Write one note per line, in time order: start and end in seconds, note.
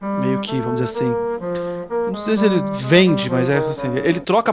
0.01 0.46 G3
0.46 0.93 A3
0.93 1.39 A#3
1.39 1.86 F3
1.89 2.11 A#3
2.11 2.35 G#3
2.35 2.81 G3
2.81 3.04 G#3
3.05 3.27 G3
3.27 3.51 F3
3.51 3.75 D#3
3.75 4.21 C#3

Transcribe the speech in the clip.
meio que, vamos dizer assim. Não sei se ele vende, mas é assim. Ele troca